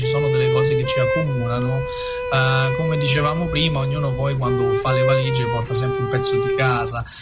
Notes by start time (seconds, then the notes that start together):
0.01 A4
0.82 C5
1.24 B4
4.43 G4
4.85 C5
5.22 A#4
5.67 G4